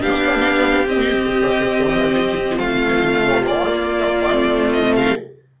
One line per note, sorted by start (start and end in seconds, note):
0.00 0.86 B3
0.00 0.86 D4
0.00 2.57 G4
0.00 0.87 F5
0.86 2.57 C4
0.86 3.44 C4
0.86 2.58 D#5
2.58 3.43 A3
2.58 5.16 F4
2.58 3.44 F5
3.43 4.29 A#3
3.43 4.31 A#3
3.43 4.72 D5
4.31 5.16 A3
4.31 5.16 C4
4.72 4.94 D#5
4.95 5.16 F5